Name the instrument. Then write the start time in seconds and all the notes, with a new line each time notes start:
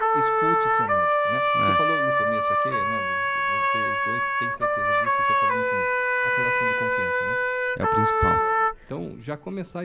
trumpet
0.00 A4
0.88 D5
2.71 C#5
4.60 D5
5.05 C#5
5.49 B4
7.82 A4